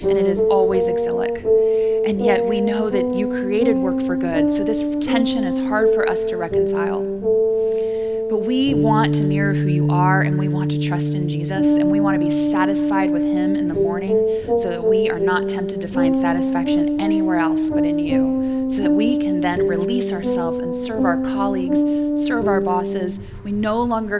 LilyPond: \new Staff \with { instrumentName = "tuba" } { \time 4/4 \tempo 4 = 83 g8 a8 ais4 a4 ais4 | b4 c'4 d'4 c'4 | a4 g4 a2 | d1 |
d'2. g8 a8 | ais8 a8 g4 c'4 d'8 dis'8~ | dis'8 d'8 c'4 d'4 g4 | b4 c'4 d'4 g4 | }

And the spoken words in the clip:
and it is always exilic. And yet we know that you created work for good. So this tension is hard for us to reconcile. But we want to mirror who you are and we want to trust in Jesus and we want to be satisfied with him in the morning so that we are not tempted to find satisfaction anywhere else but in you. So that we can then release ourselves and serve our colleagues, serve our bosses. We no longer